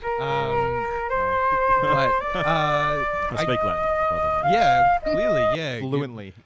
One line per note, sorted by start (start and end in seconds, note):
0.02 1.09 A#4
1.09 2.20 C5
2.20 3.31 D5
3.33 4.42 D#5
4.42 4.98 F5
5.02 5.55 D#5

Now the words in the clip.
um, well but uh, I speak Latin, by the way. yeah, clearly, yeah, fluently.